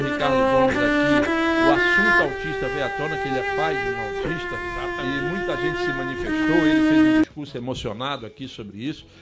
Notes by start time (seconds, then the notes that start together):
0.00 D4
0.20 C4
0.75 D4
1.25 E4
1.75 F4
2.24 G4
4.27 F4
6.25 D#4